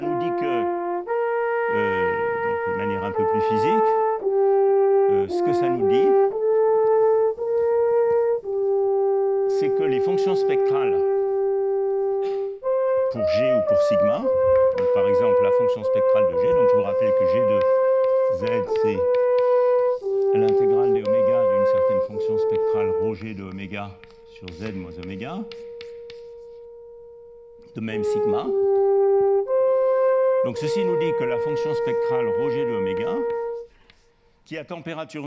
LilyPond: \new Staff \with { instrumentName = "horn" } { \time 4/4 \tempo 4 = 57 f'4 ais'2 a'4 | g'4 f'8 g'8 a'4 ais'4 | g'1 | c''8 dis''8 d''8 c''8 b'4 c''8 b'8 |
c''4. b'16 a'16 b'4 g'4 | c''4 a'4 ais'2~ | ais'2~ ais'8 gis'8 g'4 | c''4 ais'2. | }